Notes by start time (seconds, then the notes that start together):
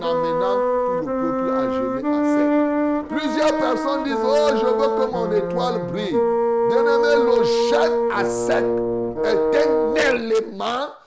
0.00 B3
1.05 C4
2.01 D4
3.09 D#4
4.08 A3
5.12 F3
6.11 A#3
8.13 A#2
9.14 D#3